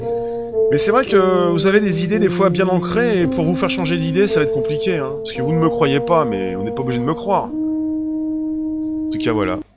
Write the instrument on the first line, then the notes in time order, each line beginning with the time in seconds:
tuba
0.00 A#3
0.52 A3
1.07 G3
2.11 F3
3.21 C4
4.27 A3
5.35 A#3
7.48 D#4